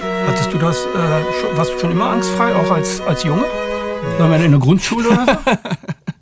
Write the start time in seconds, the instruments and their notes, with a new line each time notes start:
0.00 cello F#3, viola F#4, violin A#4 E5
0.51 cello B3, violin B4 D#5
1.94 cello F#3, violin A#4 C#5
2.96 cello B3, violin B4 D#5
3.50 cello G#3, viola G#4
4.02 cello E3, violin C#5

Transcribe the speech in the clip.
Hattest du das, äh, warst du schon immer angstfrei, auch als, als Junge? Nee. Sondern in der Grundschule oder so?